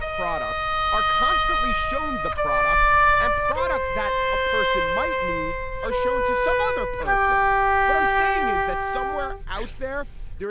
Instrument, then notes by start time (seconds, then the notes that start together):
oboe
0.00 D#5
2.36 D5
3.56 C5
5.89 B4
7.05 G4